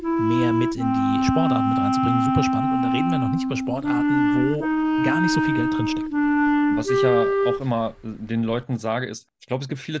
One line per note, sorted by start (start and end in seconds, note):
0.00 0.75 E4
0.75 3.78 C4
3.81 4.57 D4
4.58 6.09 D#4
6.09 6.84 D4
6.84 7.60 G4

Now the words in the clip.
mehr mit in die Sportarten mit reinzubringen, super spannend. Und da reden wir noch nicht über Sportarten, wo gar nicht so viel Geld drin steckt. Was ich ja auch immer äh, den Leuten sage, ist, ich glaube, es gibt viele